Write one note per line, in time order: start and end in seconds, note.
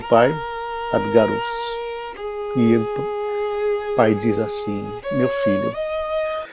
0.00 2.14 A#4
2.16 5.02 G#4
5.03 5.74 C#5
5.74 6.45 D#5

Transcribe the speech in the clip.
pai, Abgarus. E pai diz assim: Meu filho,